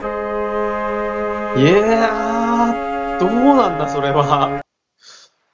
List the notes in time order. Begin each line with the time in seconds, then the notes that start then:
0.00 G#3 G#4 C5 D#5
1.86 C#4 C#5 F5
3.71 C#3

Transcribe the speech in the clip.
いやー、どうなんだ、それは。